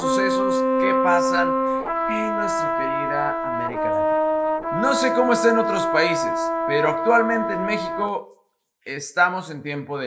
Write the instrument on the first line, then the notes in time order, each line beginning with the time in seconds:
trombone
0.00 C4
1.86 E4
3.72 D#4
4.62 E4